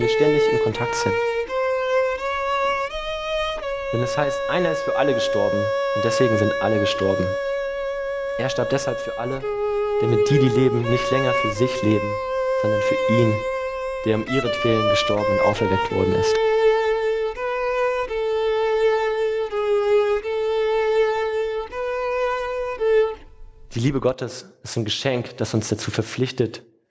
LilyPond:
\new Staff \with { instrumentName = "violin" } { \time 4/4 \tempo 4 = 83 a'4 ais'4 c''4 cis''4 | dis''4 cis''2.~ | cis''1~ | cis''4 gis'2 cis''4 |
c''2.~ c''8. e''16 | d''4 c''8 ais'8 a'2 | b'4 a'2 gis'4 | a'2 b'4. a'8 | }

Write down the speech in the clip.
wir ständig in Kontakt sind. Denn es heißt, einer ist für alle gestorben und deswegen sind alle gestorben. Er starb deshalb für alle, damit die, die leben, nicht länger für sich leben, sondern für ihn, der um ihretwillen gestorben und auferweckt worden ist. Die Liebe Gottes ist ein Geschenk, das uns dazu verpflichtet,